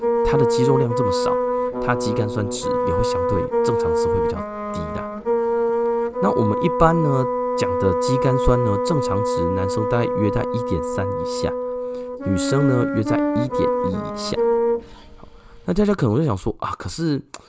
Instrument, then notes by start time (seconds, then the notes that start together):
bassoon
0.00 A#3
0.87 B3
1.71 B2
2.60 B3
3.50 A#3
4.33 G#3
5.24 A#3
6.11 B3
12.17 C#4
13.04 D4
13.49 B3
13.91 G#3
14.34 A#3